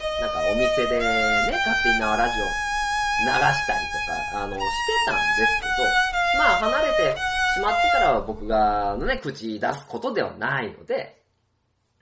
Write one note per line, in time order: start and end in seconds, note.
0.00 1.00 D#5
1.00 1.51 F5
1.51 2.00 G5
2.00 4.57 G#5
4.59 5.10 A#5
5.10 5.61 G#5
5.62 6.13 F#5
6.13 6.62 F5
6.62 7.14 D#5
7.16 7.67 F#5
7.67 8.18 F5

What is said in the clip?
なんかお店でね、勝手に縄ラジオ流したりとか、あの、してたんですけど、まあ離れてしまってからは僕がね、口出すことではないので、